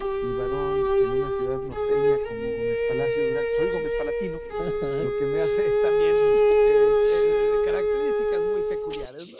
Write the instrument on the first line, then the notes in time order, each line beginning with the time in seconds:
viola
0.00 G4
1.71 G#4
2.24 A#4
4.50 G#4